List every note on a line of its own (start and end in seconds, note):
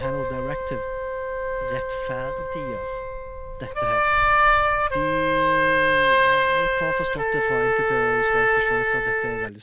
0.00 3.74 C5
3.74 4.90 D5
4.90 7.17 C5
7.17 9.48 A4